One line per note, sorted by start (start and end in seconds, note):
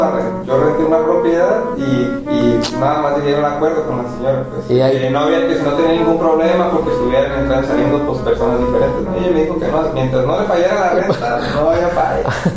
0.00 0.44 F#3
0.47 0.89 B3
0.89 1.33 A#3
1.38 1.76 B3
1.76 2.20 C#4
2.24 2.68 D4
2.70 3.12 D#4
3.12 5.07 G#3
5.07 5.72 C#4
5.74 5.93 B3
5.93 6.15 A3
6.17 6.39 G#3
6.41 6.82 F#3
6.82 7.26 B3
7.26 7.68 C#4
7.68 8.11 D4
8.15 8.37 G#3
8.37 8.58 A#3
8.58 9.02 B3
9.05 9.48 F#3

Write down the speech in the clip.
A yo renté una propiedad y, y nada más llegué a un acuerdo con la señora. Pues, Y ahí- que no había que si no tenía ningún problema porque estuvieran entrando y saliendo pues, personas diferentes. ¿no? Y ella me dijo que no, mientras no le fallara la renta, no había falla.